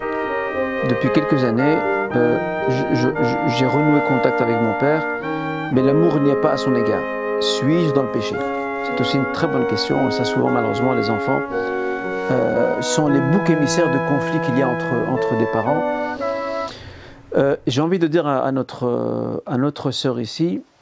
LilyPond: <<
  \new Staff \with { instrumentName = "trumpet" } { \time 4/4 \tempo 4 = 115 dis''2. f''4 | g''2 f''2~ | f''2 g''4 dis''4~ | dis''1 |
f''2 fis''2 | f''2 fis''2~ | fis''4 gis''2.~ | gis''4 a''4 fis''4 e''4 | }
  \new Staff \with { instrumentName = "horn" } { \time 4/4 ais'4 c''2 ais'4~ | ais'1~ | ais'2. gis'4~ | gis'1~ |
gis'2 ais'4 gis'4~ | gis'2 fis'4 ais'4 | b'1~ | b'4 cis''4 d''4 cis''4 | }
  \new Staff \with { instrumentName = "trombone" } { \time 4/4 g'2 gis'4 d'4 | dis'2 d'2~ | d'2 cis'4 c'4~ | c'1 |
cis'2. dis'4 | cis'1 | dis'4 e'2.~ | e'2 d'4 e'4 | }
  \new Staff \with { instrumentName = "tuba" } { \time 4/4 dis'8 cis'8 c'8 ais8 gis4. g8 | dis8 f8 g8 dis8 ais2~ | ais2 dis4 gis4~ | gis1 |
cis'4 b4 ais4 c'4 | cis'2 ais4 fis4 | b4 e2.~ | e4 a4 b4 cis'4 | }
>>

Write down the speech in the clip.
Depuis quelques années, euh, j'ai renoué contact avec mon père, mais l'amour n'y est pas à son égard. Suis-je dans le péché? C'est aussi une très bonne question, ça souvent malheureusement les enfants euh, sont les boucs émissaires de conflits qu'il y a entre, des parents. Euh, j'ai envie de dire à, à, notre, à notre sœur ici,